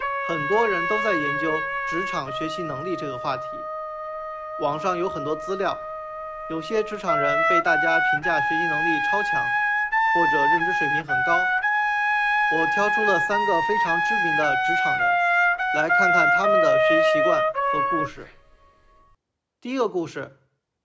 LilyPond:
\new Staff \with { instrumentName = "trumpet" } { \time 4/4 \tempo 4 = 106 cis''1 | dis''1~ | dis''1~ | dis''8 e''4 fis''4 gis''4.~ |
gis''4. a''4~ a''16 gis''8. fis''8~ | fis''8 gis''2. ais''8~ | ais''8 gis''4 fis''4 f''4 fis''8 | f''4 dis''2 cis''4 | }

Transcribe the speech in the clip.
很多人都在研究职场学习能力这个话题。网上有很多资料，有些职场人被大家评价学习能力超强，或者认知水平很高。我挑出了三个非常知名的职场人，来看看他们的学习习惯和故事。第一个故事，